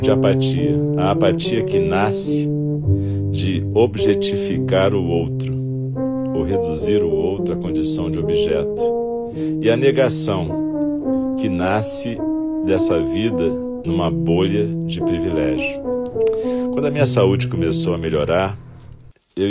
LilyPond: \new Staff \with { instrumentName = "tuba" } { \time 4/4 \tempo 4 = 106 c4 d4 e8 fis8 g4 | d4 g,2 g4 | c2~ c8 c'4 ais8 | gis8 g8 f8 dis4 gis4 ais8~ |
ais8 dis2 dis'8 d'8 c'8~ | c'8 cis'4 dis'4 e'4 b8~ | b8 e2 e'8 dis'8 cis'8 | b8 a8 b4 b,4 e4 | }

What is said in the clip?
de apatia, a apatia que nasce de objetificar o outro, ou reduzir o outro à condição de objeto, e a negação, que nasce dessa vida numa bolha de privilégio. Quando a minha saúde começou a melhorar, eu